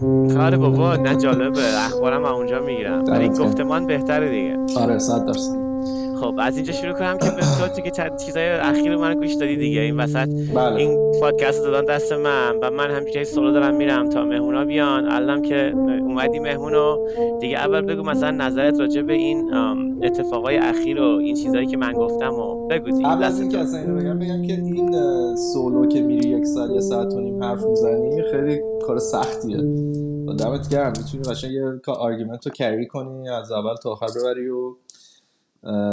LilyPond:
\new Staff \with { instrumentName = "tuba" } { \time 4/4 \tempo 4 = 63 c4 c'4 b4 c'4~ | c'2. cis'4~ | cis'4 d'4 d4 a4~ | a2 d'2~ |
d'8 c'8 ais8 a8 ais8 g8 c'8 d'8 | e'8 c'8 f'8 e'8 d'8 c'8 ais4 | c'4 f4 f'4 d'4 | g4 a2 d4 | }